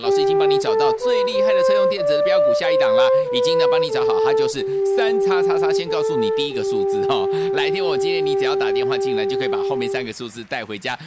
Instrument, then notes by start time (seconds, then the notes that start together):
horn
0.03 G4
0.64 A4
1.00 B4
1.30 C5
1.97 D5
2.62 C5
3.24 B4
3.88 A4
4.56 G4
5.85 A4
6.49 G4